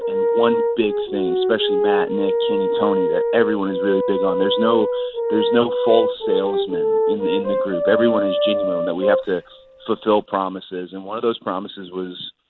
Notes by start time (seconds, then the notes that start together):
0.00 A#4
0.80 G#4
1.06 F#4
1.55 G#4
2.06 A#4
3.63 B4
5.14 A#4
5.64 B4
6.20 A4
6.41 G4
6.67 A4
7.19 A#4
7.43 C5
7.71 D5
8.99 C5